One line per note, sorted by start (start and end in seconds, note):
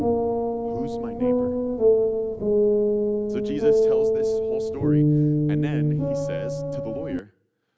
0.00 1.19 A#3
1.19 1.78 B3
1.78 2.38 A3
2.39 3.58 G#3
3.58 4.78 A3
4.79 5.98 D3
5.98 7.18 C#4